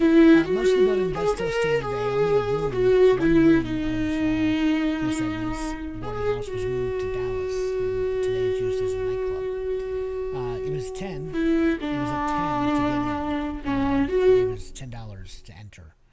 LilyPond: \new Staff \with { instrumentName = "viola" } { \time 4/4 \tempo 4 = 132 e'4 fis'4. gis'8 ais'4 | gis'2 fis'4 e'4 | dis'1~ | dis'4~ dis'16 gis'4 fis'4.~ fis'16~ |
fis'1~ | fis'1~ | fis'4 e'4 d'2~ | d'2 cis'4 fis'4 | }